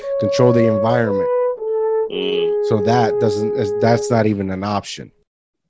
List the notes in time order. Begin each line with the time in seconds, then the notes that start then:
0.00 C#5
1.03 B4
1.57 A4
2.12 G#4